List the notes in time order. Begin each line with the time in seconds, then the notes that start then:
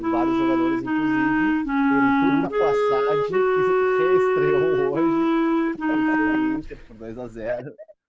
0.00 E4
0.83 D#4
1.64 C#4
2.50 G#4
3.30 F#4
4.92 E4
5.77 D#4